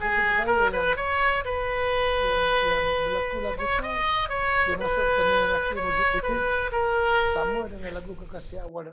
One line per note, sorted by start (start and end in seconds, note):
0.00 0.46 G#4
0.46 0.70 A#4
0.72 0.96 B4
0.96 1.44 C#5
1.44 3.58 B4
3.58 3.82 C#5
3.82 4.29 D#5
4.29 4.77 C#5
4.79 5.75 B4
5.75 6.22 C#5
6.22 6.70 B4
6.72 7.68 A#4